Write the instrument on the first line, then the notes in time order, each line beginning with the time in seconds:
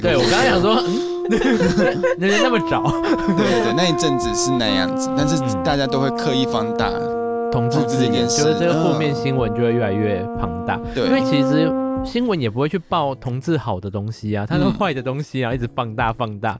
saxophone
0.00 F4
2.30 E4
3.45 F4
4.61 C4
5.78 A#3
10.98 C4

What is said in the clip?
对，我刚刚想说，嗯，那那么早，对对对，那一阵子是那样子，但是大家都会刻意放大。同志这件事，就是这个负面新闻就会越来越庞大。对，因为其实新闻也不会去报同志好的东西啊，它是坏的东西啊，一直放大放大。